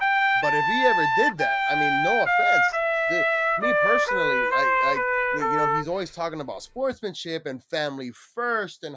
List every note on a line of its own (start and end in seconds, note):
0.00 0.42 G5
0.42 1.32 A5
1.38 2.26 G5
2.26 2.71 F5
2.72 3.61 E5
3.61 4.06 D5
4.07 4.51 B4
4.51 4.95 C5
4.95 5.40 B4
5.40 5.85 A4